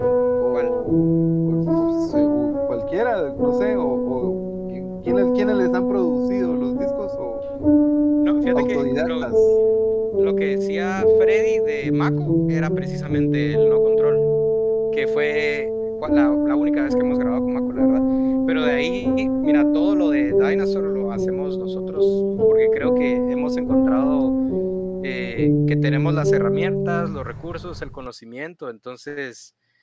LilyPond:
\new Staff \with { instrumentName = "tuba" } { \time 4/4 \tempo 4 = 71 b4 e4 e'8 d'8 cis'4 | b4 fis4 b2 | cis'4 d'4 b4 a4 | g4 a4 d8 e8 fis8 d8 |
a2. d'4 | b4 c'4 b8 c'8 d'4 | g4 fis4 g8 a8 b4 | c'4 fis4 d4 g4 | }